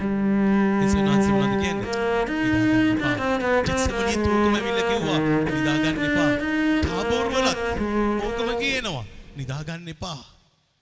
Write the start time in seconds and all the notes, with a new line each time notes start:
0.00 G3
1.83 A#3
2.27 D#4
2.99 D4
3.18 C4
3.40 B3
3.67 C4
3.90 A#3
4.12 G#3
4.58 A#3
5.01 D#3
5.49 D#4
5.96 D4
6.39 D#4
6.86 A#3
7.31 C4
7.53 A#3
7.78 G#3
8.23 A#3